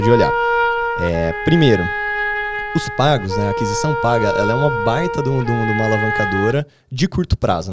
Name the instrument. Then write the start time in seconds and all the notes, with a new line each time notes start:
oboe
0.00 A#4
1.12 G#4
3.28 A#4
5.45 G#4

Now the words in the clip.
de olhar? É, primeiro, os pagos, né? A aquisição paga, ela é uma baita de, um, de, uma alavancadora de curto prazo,